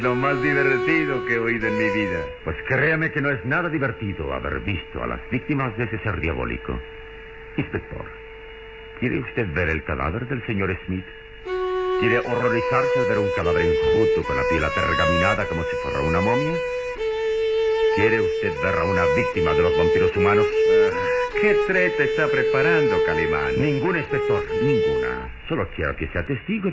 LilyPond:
\new Staff \with { instrumentName = "violin" } { \time 4/4 \tempo 4 = 76 fis'2 b'4 a'4~ | a'1~ | a'1~ | a'2~ a'8 fis'4 b'8~ |
b'4 a'4 b'8 cis''4 b'8~ | b'4. a'2 b'8~ | b'8 a'4 gis'8 a'8 b'8 gis'8 a'8~ | a'2~ a'8 gis'8 a'4 | }